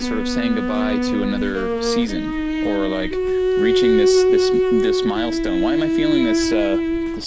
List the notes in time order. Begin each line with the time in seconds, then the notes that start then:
0.00 B3
1.54 A#3
2.08 D#4
3.11 F#4
5.14 E4